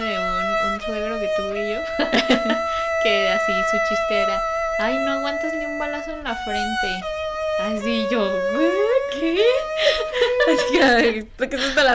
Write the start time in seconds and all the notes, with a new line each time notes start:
0.00 E5
0.80 D#5
1.54 E5
6.26 F#5
7.01 D#5
7.80 C#5
9.35 D#5
10.12 B4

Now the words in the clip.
de un, un suegro que tuve yo, que así su chiste era, ay, no aguantas ni un balazo en la frente. Así yo, "¿Qué? Así que, ¿qué es esto la